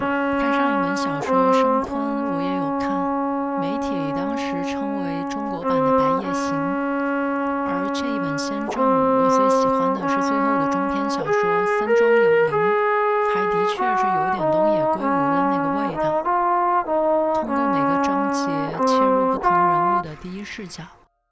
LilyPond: \new Staff \with { instrumentName = "trombone" } { \time 4/4 \tempo 4 = 96 cis'2 c'4 cis'4~ | cis'1~ | cis'4 c'4 cis'2~ | cis'2 c'2 |
cis'2 gis'4 ais'4 | gis'2 fis'4 dis'4 | cis'4. dis'8 f'4 dis'4 | cis'2 c'4 f'4 | }